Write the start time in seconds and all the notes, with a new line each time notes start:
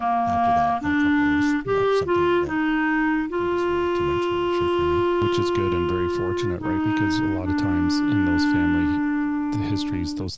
0.00 A#3
0.81 D4
1.64 G4
2.05 F4
2.46 D#4
3.29 F4
6.58 D#4
7.41 D4